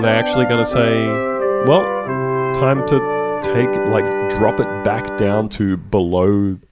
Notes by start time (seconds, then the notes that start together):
0.00 B3 D4 D5 G5
0.33 F5
0.70 C4 G4 E5
1.04 C5
1.38 G3 D5
1.71 F4 B4
2.04 C3 E4 G4 C5
2.73 F#3 D4 A4 D5
3.42 G3 G4 B4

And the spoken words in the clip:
they actually going to say, well, time to take, like, drop it back down to below